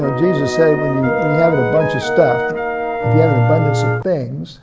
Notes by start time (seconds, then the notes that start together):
0.00 B3 D#4 F#4 D#5
1.02 A#3 B4 F5
1.52 G#3 F#5
1.79 G#5
2.00 A#3 A#4 F#5
2.56 F5
2.99 A#2 D4
3.50 G#4